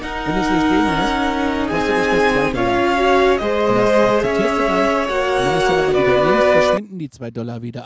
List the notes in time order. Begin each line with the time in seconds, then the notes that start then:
0.00 D#4 A#4 F#5
0.86 C#4
1.67 C4 G#4 G#5
2.54 C#4 F4 C#5 F5
2.96 F#4
3.37 G#3 G#4 C5 D#5
4.22 C#4 C#5 E5
5.08 A#3 F#4 F#5
5.91 B3 B4 D5